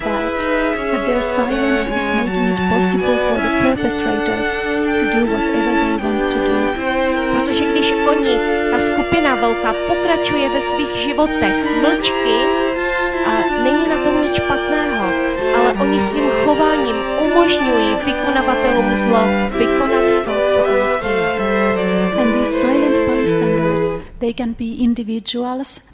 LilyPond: <<
  \new Staff \with { instrumentName = "violin" } { \time 4/4 \tempo 4 = 80 e''2 fis''8 gis''8 a''4 | gis''4 fis''4. g''8 a''4 | g''2 a''4 f''4~ | f''4 ais''2 g''8 b''16 g''16 |
ais''4 a''2 g''4~ | g''8 a''8 ais''2 a''4 | g''4. f''8 e''4 d''8 e''8 | f''8 e''8 d''4 c''4 b'4 | }
  \new Staff \with { instrumentName = "violin" } { \time 4/4 b'4 cis''2. | d''8 e''8 a'2. | g'4 c''8 ais'8 a'2 | d''2. ais'4 |
c''2 d''2 | c''4 ais'8 c''8 d''2~ | d''8 c''8 b'4 g'8 a'8 b'4 | c''4. b'4 a'4 gis'8 | }
  \new Staff \with { instrumentName = "viola" } { \time 4/4 gis'2 cis'4 fis'4~ | fis'8 e'8 d'2 e'4 | d'4 e'2 f'4~ | f'2. dis'8 d'8 |
g'4 f'2. | e'8 fis'8 g'2 f'8 e'8 | d'2 e'8 f'8 g'4 | a'4. e'2~ e'8 | }
  \new Staff \with { instrumentName = "cello" } { \time 4/4 e'8 dis'8 cis'8 b8 a8 gis8 fis4 | b8 cis'8 d'2 cis'4 | b4 c'4 cis'4 d'4 | ais2. dis'4 |
e'4 f'8 e'8 d'8 c'8 ais4~ | ais8 a8 g8 a8 ais8 c'8 d'8 c'8 | b8 a8 g4 c'4 b4 | a8 g8 fis8 gis8 a4 e4 | }
>>